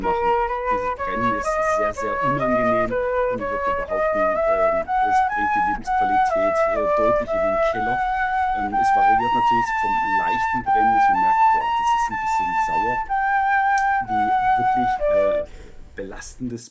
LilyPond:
\new Staff \with { instrumentName = "flute" } { \time 4/4 \tempo 4 = 124 ais'4 b'4 cis''4 dis''4 | cis''4 dis''4 b'4 cis''4 | dis''4 e''4 fis''4 gis''4 | fis''4 e''4 d''4 e''4 |
fis''2 g''4 ais''4 | a''2 g''4 a''4 | ais''4 a''2 g''4~ | g''4 fis''2 d''4 | }